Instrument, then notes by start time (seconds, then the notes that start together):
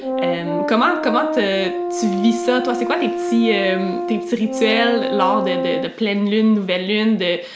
horn
0.00 C4
0.37 D4
0.75 D#4
1.50 F4
4.41 C4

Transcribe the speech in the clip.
Euh, comment comment tu vis ça, toi? C'est quoi tes petits, euh, tes petits rituels lors de, pleine lune, nouvelle lune, de,